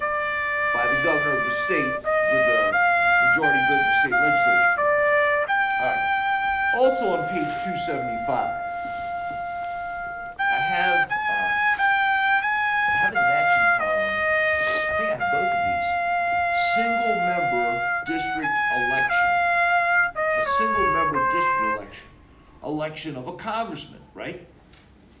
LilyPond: \new Staff \with { instrumentName = "trumpet" } { \time 4/4 \tempo 4 = 88 d''2. dis''4 | f''4 g''4 f''4 d''4 | g''2 f''2~ | f''2.~ f''16 g''8.~ |
g''16 gis''4 g''4 gis''4 f''8.~ | f''16 dis''2 f''4.~ f''16~ | f''2~ f''8 fis''8 gis''4 | f''4. dis''8 cis''4 c''4 | }